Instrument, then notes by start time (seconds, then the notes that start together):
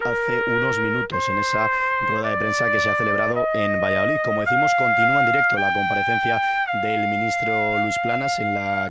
trumpet
0.00 A#4
1.12 C5
2.23 D5
3.35 D#5
4.45 F5
5.57 G5
6.67 F5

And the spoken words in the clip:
hace unos minutos en esa rueda de prensa que se ha celebrado en Valladolid. Como decimos, continúa en directo la comparecencia del ministro Luis Planas en la